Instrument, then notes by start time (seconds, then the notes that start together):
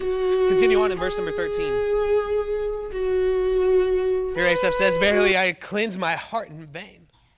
viola
0.00 F#4
0.97 G#4
2.92 F#4
4.35 B4
5.09 F#4